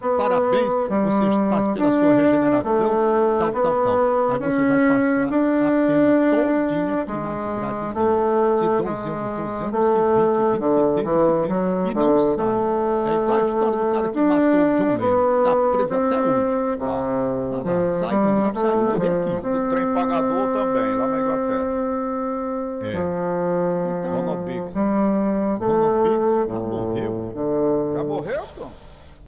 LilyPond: \new Staff \with { instrumentName = "bassoon" } { \time 4/4 \tempo 4 = 68 b4 g4 d'4 a4 | b4 cis'4 d'2 | gis4 a4 gis4 a4 | d8 e8 fis8 d8 a2 |
d'4 b4 c'4 c4 | f8 g8 a8 f8 c'2~ | c'2 f2 | g4 a4 a,4 d4 | }